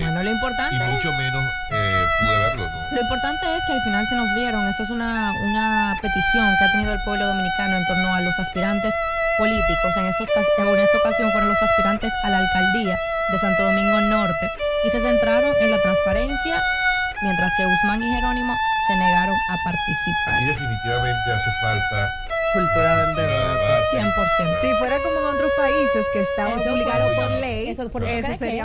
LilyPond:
\new Staff \with { instrumentName = "violin" } { \time 4/4 \tempo 4 = 70 fis''2 e''4 fis''4~ | fis''2 a''4 g''4 | fis''2 e''2 | d''4 e''4 fis''4 e''4~ |
e''4 d''2 fis''4 | gis''4 a''2 gis''4 | fis''2 e''4 dis''4 | e''8 dis''8 cis''2 dis''4 | }